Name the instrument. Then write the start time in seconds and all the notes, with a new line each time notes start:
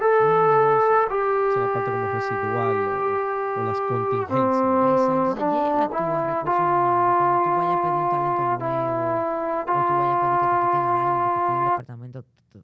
trombone
0.00 A4
1.10 G4
4.29 C4
5.36 D4
5.92 E4
6.45 F4
8.59 E4
9.66 F4